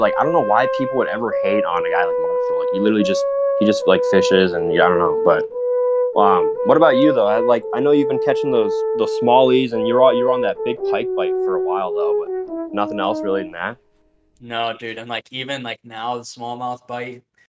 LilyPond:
\new Staff \with { instrumentName = "horn" } { \time 4/4 \tempo 4 = 142 c''2. cis''4 | b'2. cis''4~ | cis''4 b'4. a'4.~ | a'4 b'4. a'4 b'8 |
c''4 b'4 a'2~ | a'2. b'4~ | b'4 a'8 g'8 fis'2 | gis'4 fis'8 e'8 dis'2 | }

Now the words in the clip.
Like I don't know why people would ever hate on a guy like Marshall. Like he literally just he just like fishes and yeah, I don't know. But um what about you though? I like I know you've been catching those those smallies and you're all you're on that big pike bite for a while though, but nothing else really than that. no, dude, and like even like now the smallmouth bite,